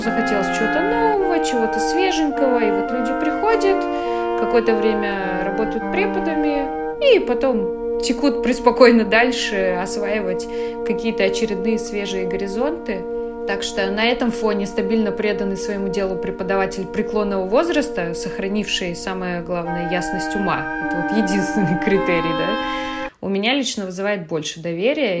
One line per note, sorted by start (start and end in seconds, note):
0.00 1.16 F3
0.00 0.57 C4
0.00 1.15 G#4
0.00 1.19 F5
0.57 1.15 D4
1.16 2.31 D#3
1.16 2.31 D#4
1.16 21.93 A#4
1.16 2.29 G5
2.29 2.85 A#3
2.29 2.88 D4
2.29 4.60 F5
2.85 3.42 C4
2.85 3.46 D#4
3.48 4.03 D4
3.48 5.18 F4
4.03 4.61 A#3
4.62 5.20 D#3
4.62 6.95 G5
5.18 5.78 F3
5.18 5.47 D#4
5.49 5.76 D4
5.76 6.37 G3
5.76 6.91 D#4
6.37 6.94 D#3
6.92 19.62 A#3
6.92 19.61 D4
6.92 19.64 F5
19.62 20.77 D#4
19.62 23.09 D#4
19.62 21.94 G5
20.79 21.94 D4
21.93 23.09 C4
21.93 23.08 C5
21.93 23.09 G#5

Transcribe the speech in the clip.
захотелось чего-то нового, чего-то свеженького. И вот люди приходят, какое-то время работают преподами, и потом текут преспокойно дальше, осваивать какие-то очередные свежие горизонты. Так что на этом фоне стабильно преданный своему делу преподаватель преклонного возраста, сохранивший, самое главное, ясность ума. Это вот единственный критерий, да, у меня лично вызывает больше доверия.